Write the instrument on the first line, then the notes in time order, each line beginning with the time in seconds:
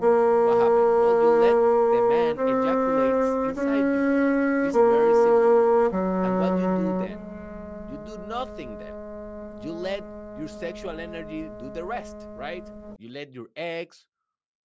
bassoon
0.00 A#3
2.36 C4
3.55 C#4
4.73 A#3
5.91 F#3
7.06 G#3